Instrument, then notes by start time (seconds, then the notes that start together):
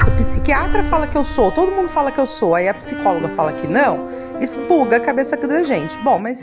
double bass
0.00 C4
0.58 D4
1.14 D#4
2.84 D4
3.38 C4
4.51 A#3
5.65 D#4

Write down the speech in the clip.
se o psiquiatra fala que eu sou, todo mundo fala que eu sou, aí a psicóloga fala que não, isso buga a cabeça da gente. Bom, mas